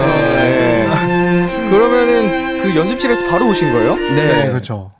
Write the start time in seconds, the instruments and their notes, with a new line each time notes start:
0.00 cello C4, viola E4, violin C5 G5
0.26 cello A#3
0.51 cello A3, violin A5
0.75 cello G3
0.98 cello F3, viola F4
1.46 cello C4, viola E4, violin G5
2.96 viola F4, cello F4, violin A5
3.46 cello D#4
3.97 cello D4, violin A#4 A#5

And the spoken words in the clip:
네. 그러면은 그 연습실에서 바로 오신 거예요? 네. 네, 그렇죠.